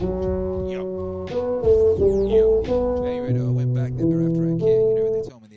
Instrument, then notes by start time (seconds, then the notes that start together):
tuba
0.00 F#3
1.30 B3
1.62 A3
1.99 G3
2.30 A3
2.67 B3
3.27 B2
3.99 E3
4.60 A3